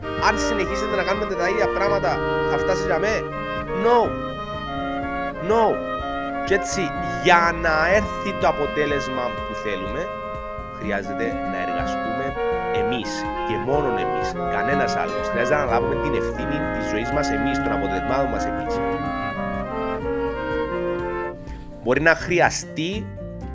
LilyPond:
<<
  \new Staff \with { instrumentName = "flute" } { \time 4/4 \tempo 4 = 90 dis''2 d''4 dis''4~ | dis''2. f''4 | dis''4 f''2 dis''4~ | dis''1~ |
dis''8 f''2 fis''4 gis''8~ | gis''8 fis''4 f''4 dis''4 cis''8~ | cis''8 dis''4 f''2~ f''8~ | f''4 dis''4 cis''8 c''4. | }
  \new Staff \with { instrumentName = "oboe" } { \time 4/4 ais'4 c''4 ais'2~ | ais'4 c''8 cis''8 dis''4. cis''8 | c''8 dis''4 cis''16 c''16 cis''4 c''4~ | c''1~ |
c''8 cis''2. c''8~ | c''8 ais'8 c''8 cis''4 c''4 ais'8~ | ais'8 gis'2.~ gis'8 | cis''4. c''8 ais'4. a'8 | }
  \new Staff \with { instrumentName = "clarinet" } { \time 4/4 g'2 f'4 g'4~ | g'4 gis'2.~ | gis'1~ | gis'1~ |
gis'2~ gis'8 ais'4 dis'8 | f'8 fis'4 gis'4. fis'8 f'8~ | f'8 dis'4 cis'2 dis'8 | cis'8 c'8 ais8 c'8 cis'8 dis'8 f'4 | }
  \new Staff \with { instrumentName = "bassoon" } { \time 4/4 dis'8 d'8 c'8 gis8 ais4 dis4~ | dis4 gis8 ais8 c'8 gis8 cis'4 | gis8 c'8 cis'4 cis4 gis4~ | gis1~ |
gis8 cis'4 c'4 ais4 gis8~ | gis8 dis4 f8 fis8 gis4 ais8~ | ais8 c'4 cis'4 cis8 cis'8 c'8 | ais8 gis8 g8 a8 ais4 f4 | }
>>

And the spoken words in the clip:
αν συνεχίσετε να κάνετε τα ίδια πράγματα θα φτάσετε για μέ; No. No. Και έτσι, για να έρθει το αποτέλεσμα που θέλουμε, χρειάζεται να εργαστούμε εμείς και μόνον εμείς, κανένας άλλος. Χρειάζεται να λάβουμε την ευθύνη της ζωής μας εμείς, των αποτελεσμάτων μας εμείς. Μπορεί να χρειαστεί,